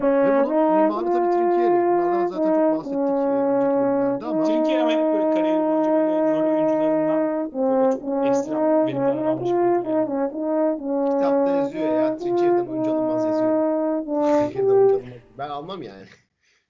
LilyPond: \new Staff \with { instrumentName = "horn" } { \time 4/4 \tempo 4 = 128 cis'4 dis'4 f'2~ | f'4 dis'4 cis'2~ | cis'4 dis'2.~ | dis'1 |
c'4 cis'4 dis'4 cis'8 dis'8 | f'4 dis'8 cis'8 dis'4 cis'4~ | cis'4 dis'4 f'4 dis'4~ | dis'2 d'4 g'4 | }